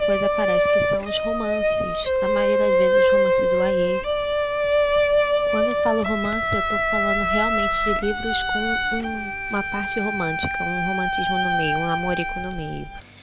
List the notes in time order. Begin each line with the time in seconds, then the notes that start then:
0.00 D5
1.05 D#5
2.05 C5
4.03 D5
6.03 E5
8.02 F#5
9.03 G5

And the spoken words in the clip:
coisa aparece que são os romances. Na maioria das vezes os romances YA. Quando eu falo romance, eu estou falando realmente de livros com um, uma parte romântica, um romantismo no meio, um namorico no meio.